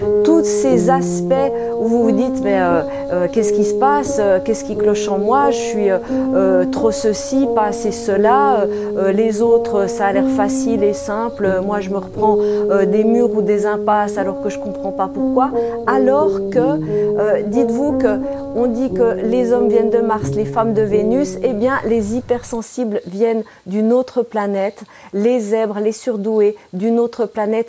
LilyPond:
\new Staff \with { instrumentName = "tuba" } { \time 4/4 \tempo 4 = 89 gis4 f4 ais4 c'4 | cis'4 gis4 cis'4 gis4 | ais4 c'4 cis'4 ais4 | gis2 ais4 c'4 |
cis'4 fis4 gis2~ | gis4 cis'4. c'8 ais8 gis8 | g8 dis8 gis4 ais8 c'8 cis'4 | fis4 gis4 cis4 fis4 | }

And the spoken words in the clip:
tous ces aspects où vous vous dites mais euh, euh, qu'est-ce qui se passe, euh, qu'est-ce qui cloche en moi, je suis trop ceci, pas assez cela, les autres ça a l'air facile et simple, moi je me reprends des murs ou des impasses alors que je comprends pas pourquoi, alors que dites-vous que on dit que les hommes viennent de Mars, les femmes de Vénus, eh bien les hypersensibles viennent d'une autre planète, les zèbres, les surdoués d'une autre planète.